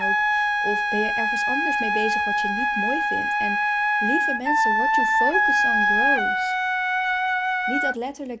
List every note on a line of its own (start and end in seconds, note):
0.00 4.41 G#5
4.44 5.32 A5
5.32 6.17 G#5
6.17 7.93 F#5